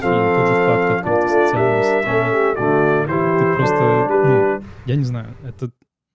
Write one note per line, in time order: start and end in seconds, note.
0.00 1.05 F3
0.00 1.01 C4
0.00 1.02 A4
0.00 1.03 F5
1.01 1.29 A#3
1.01 2.03 D4
1.01 1.55 F4
1.01 1.56 D5
1.29 1.55 A3
1.55 2.06 G3
1.55 2.06 A#4
1.55 2.55 E5
2.05 2.58 A3
2.05 2.56 C#4
2.05 2.32 A4
2.32 2.54 G4
2.54 3.06 D3
2.54 3.08 A3
2.54 3.05 F#4
2.54 3.06 D5
3.06 3.57 E3
3.06 3.59 E4
3.06 3.60 G4
3.06 4.09 C5
3.59 4.07 F#3
3.59 4.61 D4
3.59 4.09 A4
4.07 4.58 G3
4.07 4.60 G4
4.07 4.60 B4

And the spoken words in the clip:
фильм, тут же вкладка открыта социальными сетями. А, ты просто, ну, я не знаю, это